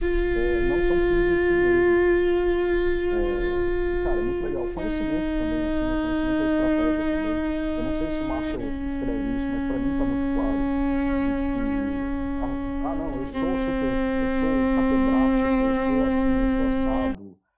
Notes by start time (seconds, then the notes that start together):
0.01 F4
4.76 D#4
8.58 C#4
13.32 C4